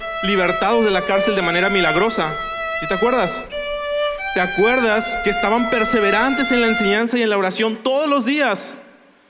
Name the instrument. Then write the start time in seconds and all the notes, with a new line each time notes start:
violin
0.00 E5
0.70 D5
1.38 F5
2.06 E5
3.51 D5
4.18 G5
4.88 F5
5.57 E5
6.27 F5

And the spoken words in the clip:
libertados de la cárcel de manera milagrosa? ¿Sí te acuerdas? ¿Te acuerdas que estaban perseverantes en la enseñanza y en la oración todos los días?